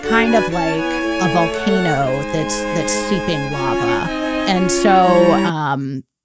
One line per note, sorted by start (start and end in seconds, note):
0.00 0.50 D4
0.00 0.51 F#4
0.00 0.27 A4
0.00 0.25 F#5
0.25 0.50 B4
0.25 0.50 G#5
0.50 0.77 C#4
0.50 1.51 E4
0.50 2.00 C#5
0.50 0.77 A5
0.77 1.02 B3
0.77 1.52 G#5
1.02 2.02 A3
1.51 2.00 A4
1.51 2.03 F#5
2.00 3.52 G#3
2.00 3.50 D#4
2.00 3.51 C5
2.00 5.01 G#5
3.51 4.00 C#4
3.51 4.03 F4
3.51 4.01 C#5
4.00 4.50 C4
4.00 4.52 D#4
4.00 4.53 D#5
4.52 5.04 C#4
4.52 5.02 F4
4.52 5.50 C#5
5.01 5.50 G3
5.01 5.50 E4
5.01 5.50 A#5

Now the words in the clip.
kind of like a volcano that's that's seeping lava, and so um,